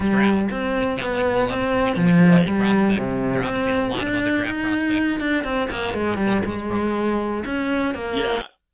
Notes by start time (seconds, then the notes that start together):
0.00 G3
0.50 C4
1.01 B3
1.49 C4
1.95 F3
2.47 G3
2.98 C3
3.43 C4
4.00 D4
4.46 D#4
5.19 D4
5.44 C4
5.70 A#3
5.93 G#3
6.17 G3
6.45 G#3
7.45 C#4
7.94 A#3